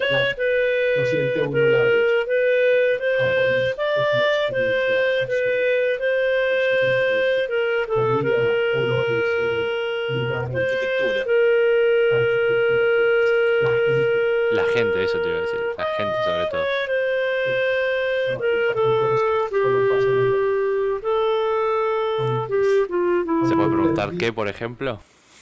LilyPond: \new Staff \with { instrumentName = "clarinet" } { \time 4/4 \tempo 4 = 80 cis''8 b'4. ais'4 b'4 | c''4 d''4 c''4 b'4 | c''2 ais'8 a'8 ais'4~ | ais'2 c''4 ais'4~ |
ais'1~ | ais'4 dis''4 cis''8 c''4.~ | c''8 ais'8 a'4 g'2 | a'2 g'8 f'8 e'4 | }